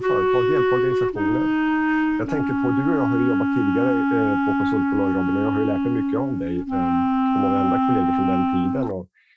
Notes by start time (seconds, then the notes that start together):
0.00 F#4
1.12 D#4
2.24 C#4
6.67 C4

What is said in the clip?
företag, hjälpa organisationer. Jag tänker på, du och jag har jobbat tidigare eh, på konsultbolag Robin och jag har lärt mig mycket av dig eh, och många andra kollegor från den tiden. Och,